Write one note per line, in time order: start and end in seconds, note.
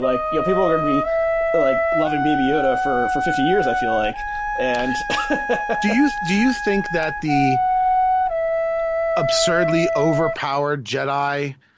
0.00 1.03 D#5
1.03 2.04 E5
2.04 4.11 F#5
4.12 7.23 G#5
7.25 8.28 F#5
8.28 10.35 E5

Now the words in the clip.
Like you know, people are going to be like loving Baby Yoda for for 50 years. I feel like and. do you do you think that the absurdly overpowered Jedi